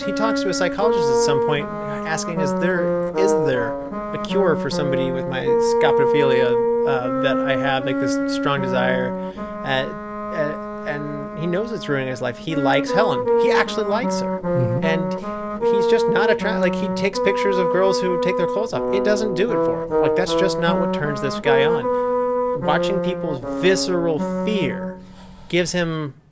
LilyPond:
\new Staff \with { instrumentName = "bassoon" } { \time 4/4 \tempo 4 = 77 cis'4 ais4 gis4 fis8 f8 | dis8 cis8 gis8 fis8 f4 ais4~ | ais4 c'4 cis'4 fis4 | gis1 |
cis'8 b8 ais8 gis8 fis8 f8 fis8 gis8 | ais4 fis4 b2 | b,4 e8 dis8 e8 fis8 gis8 ais8 | b4 f4 cis4 fis4 | }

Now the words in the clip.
He talks to a psychologist at some point, asking, "Is there is there a cure for somebody with my scopophilia uh, that I have like this strong desire?" Uh, uh, and he knows it's ruining his life. He likes Helen. He actually likes her, and he's just not attract. Like he takes pictures of girls who take their clothes off. It doesn't do it for him. Like that's just not what turns this guy on. Watching people's visceral fear gives him.